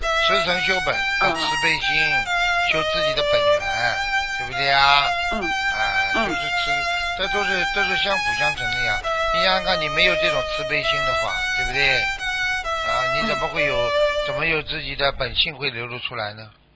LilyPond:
\new Staff \with { instrumentName = "violin" } { \time 4/4 \tempo 4 = 133 e''4 fis''4 g''4 ais''4 | g''4 f''4 dis''4 d''4 | g''2 f''2 | g''2 f''2 |
g''2 gis''4 fis''4 | e''4 dis''2. | e''4 fis''4 g''4 fis''4 | e''2 d''2 | }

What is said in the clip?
慈诚修本，要嗯慈悲心，修自己的本源，对不对呀？嗯啊，嗯就是吃，这都是都是相辅相成的呀。你想想看，你没有这种慈悲心的话，对不对？啊，你怎么会有、怎么有自己的本性会流露出来呢？